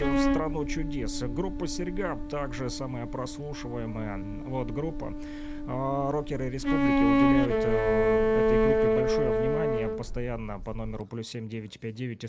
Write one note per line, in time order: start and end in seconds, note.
0.00 0.39 C#4
0.39 6.64 D4
6.64 7.47 C#4
7.48 9.98 A3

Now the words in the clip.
в страну чудес. Группа Серьга также самая прослушиваемая вот группа. А, Рокеры республики уделяют э, этой группе большое внимание постоянно по номеру плюс 7959 и